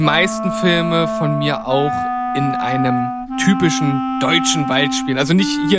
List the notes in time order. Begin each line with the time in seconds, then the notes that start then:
0.00 A3
1.66 B3
3.27 C4
5.35 D4